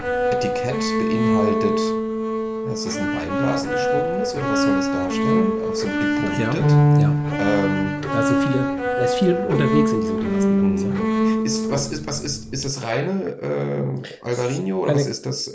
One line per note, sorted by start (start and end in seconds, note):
0.00 0.72 B3
0.72 2.91 A3
2.93 3.28 D4
3.28 3.64 C#4
3.65 4.38 B3
4.40 5.09 C#4
5.09 5.82 A3
5.86 6.59 D4
6.59 7.30 D3
7.30 8.03 D4
8.06 8.78 C#4
8.78 9.51 B3
9.53 10.24 A3
10.24 10.97 G3
10.98 11.71 A3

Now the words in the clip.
Etikett beinhaltet, ja, ist das ein Weinglas, ein geschwungenes oder was soll das darstellen? Auf so gepunktet. Ja. Ähm, Da sind viele, er ist viel unterwegs in diesem Glas, will ich Mhm. sagen. ist, was ist, was ist, ist das reine äh, Alvarinho oder Eine- was ist das?